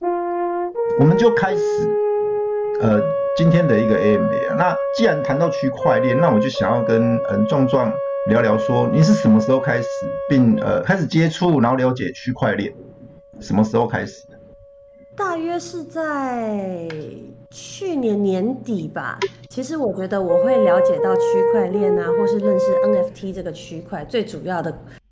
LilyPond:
\new Staff \with { instrumentName = "horn" } { \time 4/4 \tempo 4 = 83 f'4 ais'4 gis'2 | cis''1 | c''4 cis''2.~ | cis''2~ cis''8 c''8 cis''4~ |
cis''1~ | cis''1~ | cis''1 | c''4 ais'4 gis'8 ais'8 c''4 | }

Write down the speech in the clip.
我们就开始 呃今天的一个 AMA 啊。那既然谈到区块链，那我就想要跟嗯壮壮聊聊说，你是什么时候开始并呃开始接触，然后了解区块链？什么时候开始的？大约是在去年年底吧。其实我觉得我会了解到区块链啊，或是认识 NFT 这个区块，最主要的